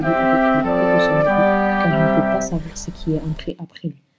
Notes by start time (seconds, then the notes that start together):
0.00 C4 G4 E5
0.63 F3 A4 D5
1.24 G3 B3 G4
1.87 C3 G3 E5